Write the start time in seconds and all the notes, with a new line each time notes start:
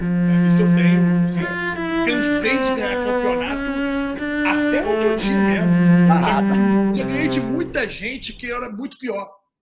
0.00 F3
1.41 F4
1.76 E4
2.08 D4
2.44 C4
2.78 B3
3.46 C#4
4.19 D4
4.83 A3
5.22 G3
5.57 F3
6.30 G3
6.97 C3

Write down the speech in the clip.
Né? Isso eu tenho, assim, é. cansei de ganhar campeonato até outro dia mesmo. Eu ah, já, tá. já, ganhei de muita gente que era muito pior.